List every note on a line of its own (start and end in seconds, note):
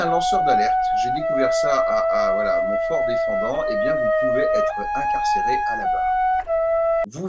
0.00 1.17 F#5
1.17 3.51 E5
3.51 4.69 D#5
4.69 5.82 G#5
5.82 6.41 F#5
6.46 7.04 E5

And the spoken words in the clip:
un lanceur d'alerte, j'ai découvert ça à, voilà mon fort défendant. Eh bien, vous pouvez être incarcéré à la barre vous